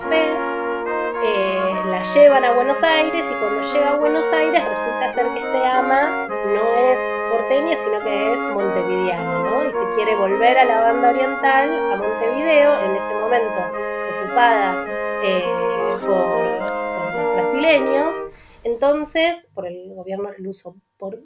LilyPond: <<
  \new Staff \with { instrumentName = "trumpet" } { \time 4/4 \tempo 4 = 105 ais'4. c''8 cis''4 dis''4~ | dis''4 f''2 fis''4 | gis''4 fis''4 f''4 dis''4~ | dis''2 f''4 fis''4 |
f''8 dis''8 cis''4 dis''4 f''4 | g''4 gis''2. | dis''4 f''4 dis''4 cis''4 | dis''4 f''2 dis''4 | }
  \new Staff \with { instrumentName = "saxophone" } { \time 4/4 f'2 ais'8 cis''4. | c''4 cis''2. | c''4 ais'4 gis'8 ais'8 c''4~ | c''2 cis''4 dis''8 ais'8 |
c''4 ais'4. gis'4. | ais'4 c''2.~ | c''4 cis''4 c''4 ais'8 gis'8 | g'4 c''4 ais'2 | }
  \new Staff \with { instrumentName = "trombone" } { \time 4/4 cis'4. dis'8 f'4 dis'4 | gis'2. ais'4 | dis'4 cis'8 dis'8 f'8 fis'8 gis'4~ | gis'2. cis'4 |
c'4 f'4 dis'4 cis'4~ | cis'4 dis'2. | gis'2. f'4 | dis'2 d'4 g'4 | }
  \new Staff \with { instrumentName = "bassoon" } { \time 4/4 ais2~ ais8 gis8 fis4 | gis4 cis4 cis'8 c'8 ais4 | gis4 ais8 c'8 cis'4 gis4~ | gis2 cis'4 ais4 |
a4 ais4 c'4 cis'4 | ais4 gis2.~ | gis4 cis'4 gis4 ais4 | c'8 ais8 gis4 ais4 dis4 | }
>>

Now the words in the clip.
Fe, eh, la llevan a Buenos Aires y cuando llega a Buenos Aires resulta ser que este ama no es porteña, sino que es montevideana, ¿no? Y se quiere volver a la banda oriental, a Montevideo, en ese momento ocupada eh, por, por los brasileños, entonces, por el gobierno, el uso